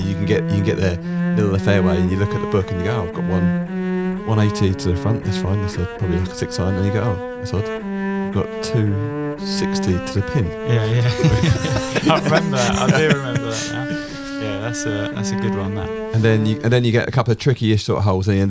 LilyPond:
\new Staff \with { instrumentName = "cello" } { \time 4/4 \tempo 4 = 115 e2 f4 fis4 | gis4 a4 f4 fis4 | gis4 cis4 fis8 gis8 ais8 fis8 | b2~ b8 a8 g4 |
a4 d4 g4 c'8 b8 | a4 b4 c'4 g4~ | g4 cis'4 d'4 cis'4 | d'4 g4 a4 d4 | }